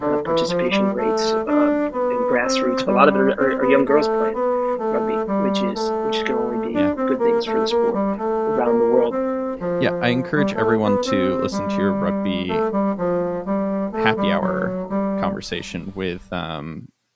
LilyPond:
\new Staff \with { instrumentName = "bassoon" } { \time 4/4 \tempo 4 = 125 d8 e8 f8 g8 a4 d'4 | b4 c'4 g4 c'8 b8 | a4 b4 a4 g4 | a2 d'8 c'8 ais8 a8 |
ais8 g8 a4 ais4 c'4 | f4. g8 a8 b8 c'4 | g2 a8 g8 f4 | g4 a8 g8 fis4 g4 | }